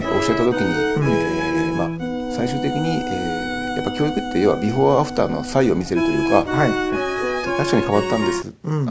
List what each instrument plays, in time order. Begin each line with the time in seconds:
0.00 tuba C#4, clarinet E4, viola G#4, violin E5
0.48 tuba B3, clarinet D#4, viola B4, violin F#5
0.74 tuba A3
1.00 tuba G#3, clarinet E4, violin G#5
1.26 tuba F#3
1.50 tuba E3
1.98 tuba B3, clarinet D#4, violin F#5
5.93 clarinet E4, tuba E4, violin G#5
6.44 tuba D#4, clarinet F#4, violin F#5
6.92 tuba C#4, viola D#5, violin G#5
7.21 tuba B3
7.43 tuba C#4, clarinet F4, viola C#5
7.90 tuba F#3, clarinet F#4, violin A#5
8.18 clarinet F4